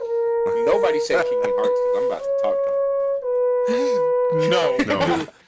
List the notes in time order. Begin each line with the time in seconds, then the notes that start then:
0.00 A#4
1.10 B4
2.17 C#5
3.22 B4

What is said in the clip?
Nobody said Kingdom Hearts because I'm about to talk talk. no, no,